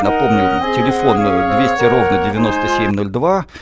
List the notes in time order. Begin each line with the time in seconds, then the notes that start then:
0.00 D#4 A#4 D#5 F#5
0.33 C#4
0.59 C4 G#4 G#5
0.88 F#5
1.17 C#4 C#5 F5
1.47 C4
1.75 A#3 A#4 F#5
2.34 G#3 D#4 C5 G#5
2.62 F4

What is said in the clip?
Напомню, телефон 200 ровно 9702.